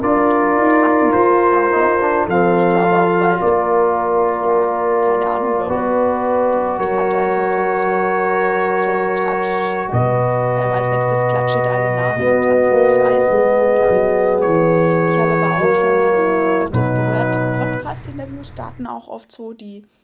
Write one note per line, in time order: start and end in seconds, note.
0.00 0.56 D4
0.00 1.70 F4
0.00 2.25 A#4
0.00 1.12 D5
0.56 1.13 D#4
1.12 2.26 F4
1.12 2.25 C5
1.70 1.99 D#4
2.00 2.29 D4
2.25 3.40 F3
2.25 2.83 C4
2.25 3.38 A4
2.25 3.40 F5
2.83 5.66 F4
3.40 5.68 A#3
3.40 5.66 A#4
3.40 6.79 D5
5.66 6.79 B3
5.66 12.19 F#4
5.66 6.78 B4
6.78 9.90 F#3
6.78 9.89 A#4
6.78 9.90 C#5
9.92 12.19 B2
9.92 12.16 B4
9.92 14.41 D#5
12.16 12.71 B3
12.16 15.57 B3
12.16 13.29 F#4
12.71 13.27 A#3
13.29 13.85 G#3
13.29 15.57 G#4
13.89 14.45 F#3
14.41 15.57 E3
14.41 16.67 C#5
15.57 16.71 F#3
15.57 16.70 A#3
15.57 16.13 F#4
16.13 16.70 E4
16.70 17.85 B2
16.70 17.83 F#3
16.70 17.83 D#4
16.70 17.86 B4